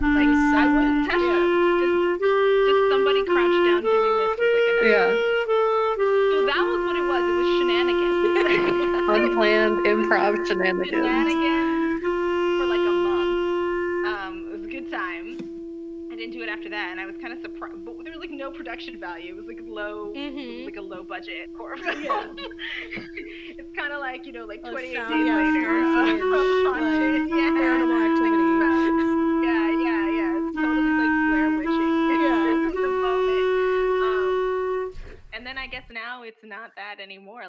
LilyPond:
\new Staff \with { instrumentName = "clarinet" } { \time 4/4 \tempo 4 = 55 d'4 f'4 g'4 f'8 a'8 | ais'4 a'8 g'8 f'2~ | f'2 e'4 f'4~ | f'4 e'2.~ |
e'1~ | e'2. dis'8 e'8 | fis'8 dis'8 e'2. | dis'4 e'4 fis'2 | }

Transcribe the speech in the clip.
Like I wouldn't touch Yeah. them. Just just somebody crouched down doing this was like enough. Yeah. So that was what it was. It was shenanigans. Unplanned improv shenanigans. shenanigans for like a month. Um, it was a good time. I didn't do it after that, and I was kind of surprised. But there was like no production value. It was like low, mm-hmm. was like a low budget horror film. Yeah. it's kind of like you know, like twenty eight days yeah, later, footage, like, yeah, paranormal activity. Like found, yeah, yeah, yeah. It's totally like Blair Witching. Yeah, the moment. Um, and then I guess now it's not that anymore.